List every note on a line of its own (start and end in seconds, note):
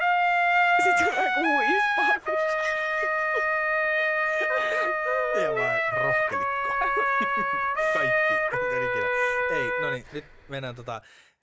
0.00 1.11 F5
1.11 1.43 F#5
1.43 2.17 G#5
2.25 5.56 D#5
5.56 5.91 E5
5.91 6.28 D#5
6.31 7.75 C#5
7.75 8.49 D#5
8.52 10.00 B4